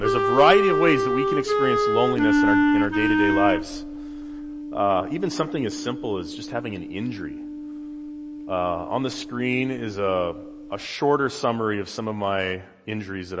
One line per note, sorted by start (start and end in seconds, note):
0.02 1.45 G4
1.45 2.16 G#4
2.16 2.88 D4
2.89 3.61 D#4
3.61 10.84 D4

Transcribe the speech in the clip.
There's a variety of ways that we can experience loneliness in our in our day to day lives. Uh, even something as simple as just having an injury. Uh, on the screen is a a shorter summary of some of my injuries that